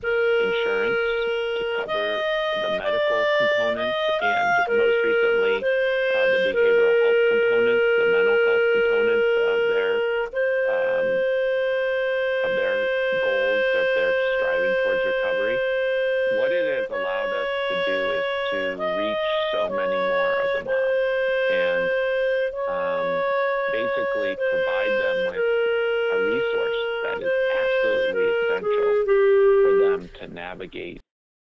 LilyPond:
\new Staff \with { instrumentName = "clarinet" } { \time 4/4 \tempo 4 = 64 ais'2 dis''4 d''4 | dis''8 f''8 ais'4 c''4 ais'4~ | ais'2. c''4~ | c''1~ |
c''2 cis''2 | dis''4 cis''4 c''2 | cis''2 c''4 ais'4~ | ais'4 c''4 ais'8 gis'8 g'4 | }